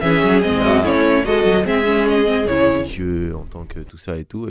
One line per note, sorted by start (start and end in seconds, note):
0.00 0.22 E3
0.00 0.42 C#4
0.00 0.64 G#4
0.00 0.41 E5
0.23 0.44 F#3
0.41 0.84 G#3
0.41 0.83 C4
0.41 0.82 D#5
0.64 0.82 F#4
0.82 1.24 A3
0.82 1.24 C#4
0.82 1.23 E4
0.82 1.25 C#5
1.24 1.44 G#3
1.24 1.63 F#4
1.24 1.65 A4
1.24 1.66 D#5
1.44 1.65 F#3
1.63 2.46 G#3
1.63 1.83 C4
1.63 2.87 G#4
1.63 2.08 E5
1.84 2.25 C#4
2.08 2.47 D#5
2.25 2.46 C4
2.46 2.87 C#3
2.46 2.89 E4
2.46 2.87 C#5